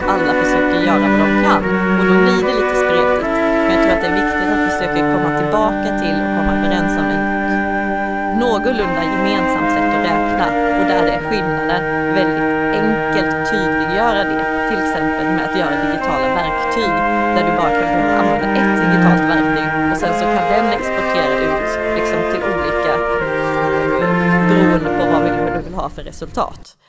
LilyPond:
<<
  \new Staff \with { instrumentName = "flute" } { \time 4/4 \tempo 4 = 75 b'2 cis''4 d''4 | e''4 fis''2 g''4~ | g''1 | f''2 g''2~ |
g''1~ | g''4 f''2 g''4~ | g''4 f''4 dis''2 | d''4 c''2 ais'4 | }
  \new Staff \with { instrumentName = "trumpet" } { \time 4/4 fis'4 b'4 ais'4 b'4 | a'2. b'4~ | b'2. c''4~ | c''4 ais'2.~ |
ais'1 | c''2 ais'2~ | ais'4 c''2. | ais'2 a'4 f'4 | }
  \new Staff \with { instrumentName = "cello" } { \time 4/4 d'2 fis'2 | e'4 d'2.~ | d'2. dis'4~ | dis'4 d'4 dis'2~ |
dis'1~ | dis'2 d'4 dis'4~ | dis'4 gis'4 g'4 f'4~ | f'4 g'4 f'8 dis'8 d'4 | }
  \new Staff \with { instrumentName = "cello" } { \time 4/4 b4 g4 fis4 b4 | cis'4 d'4 d4 g4~ | g2. c'4 | gis4 ais4 dis2~ |
dis2 dis'4. d'8 | c'8 ais8 gis4 ais8 gis8 g8 f8 | dis4 gis8 ais8 c'4 a4 | ais4 dis4 f4 ais,4 | }
>>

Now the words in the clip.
och alla försöker göra vad de kan och då blir det lite spretigt. Men jag tror att det är viktigt att vi försöker komma tillbaka till och komma överens om en någorlunda gemensamt sätt att räkna och där det är skillnaden väldigt enkelt tydliggöra det. Till exempel med att göra digitala verktyg där du bara kan behöva använda ett digitalt verktyg och sen så kan den exportera ut liksom till olika eh, eh, beroende på vad du vill ha för resultat.